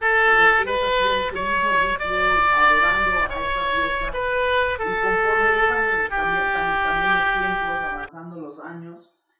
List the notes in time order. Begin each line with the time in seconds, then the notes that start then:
0.01 A4
0.66 B4
1.34 C#5
1.99 D5
3.29 C#5
4.13 B4
4.79 A4
6.10 G4